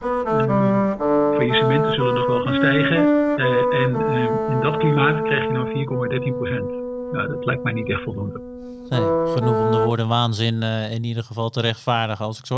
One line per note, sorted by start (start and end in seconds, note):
0.01 0.24 B3
0.24 0.47 A3
0.47 0.95 G3
0.98 1.47 D3
1.47 1.96 A3
1.97 2.44 B3
2.44 2.92 C#4
2.94 3.39 D4
3.39 3.88 B3
3.93 5.86 A3
5.86 8.91 B3
8.91 9.39 E3
9.39 9.88 A3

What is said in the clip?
Um, faillissementen zullen nog wel gaan stijgen. en in dat klimaat krijg je nou 4,13 procent. Nou, dat lijkt mij niet echt voldoende. Nee, genoeg om de woorden waanzin uh, in ieder geval te rechtvaardigen als ik zo.